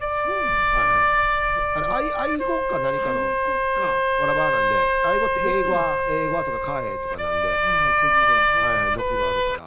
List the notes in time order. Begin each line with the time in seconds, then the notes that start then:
0.00 D5
2.38 C5
7.17 D5
8.97 B4